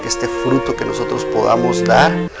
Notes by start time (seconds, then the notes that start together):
0.00 A#3 F4 A#4 C#5
0.76 D#3 F#4 C5
1.52 F3 F4 A4
1.91 D#4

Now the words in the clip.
Que este fruto que nosotros podamos dar,